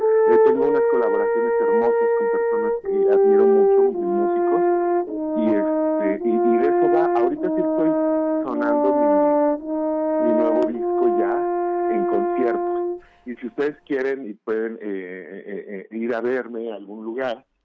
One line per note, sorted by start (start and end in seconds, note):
0.00 0.56 A4
0.56 2.82 A#4
2.84 3.93 G4
3.93 5.06 F4
5.07 6.19 D#4
6.19 7.32 F4
7.35 8.48 D#4
8.48 9.59 D4
9.59 10.72 D#4
10.73 13.00 F4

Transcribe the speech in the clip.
Eh, tengo unas colaboraciones hermosas con personas que admiro mucho, músicos, y este y, de eso va. Ahorita sí estoy sonando mi, mi nuevo disco ya en conciertos. Y si ustedes quieren y pueden eh, eh, eh, ir a verme a algún lugar,